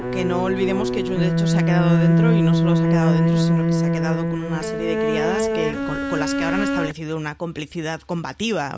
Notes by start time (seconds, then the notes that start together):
0.00 B2
1.14 E3
4.60 A3
5.73 C#4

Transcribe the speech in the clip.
Que no olvidemos que June de hecho se ha quedado dentro y no solo se ha quedado dentro, sino que se ha quedado con una serie de criadas que con, con las que ahora han establecido una complicidad combativa.